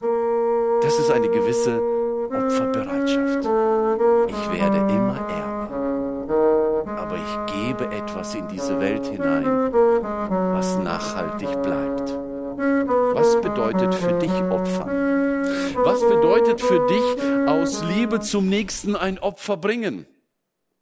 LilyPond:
\new Staff \with { instrumentName = "bassoon" } { \time 4/4 \tempo 4 = 105 ais1 | c'4 cis'4 a4 ais8 gis8 | g4 gis4 cis4 dis4 | gis2. cis4 |
cis'8 c'8 ais8 gis8 fis4 gis4 | cis2 cis'8 b8 ais8 gis8 | fis8 f8 fis4 cis'4. b8 | ais4 b4 cis'4 gis4 | }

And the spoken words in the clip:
Das ist eine gewisse Opferbereitschaft. Ich werde immer ärmer, aber ich gebe etwas in diese Welt hinein, was nachhaltig bleibt. Was bedeutet für dich Opfern? Was bedeutet für dich aus Liebe zum Nächsten ein Opfer bringen?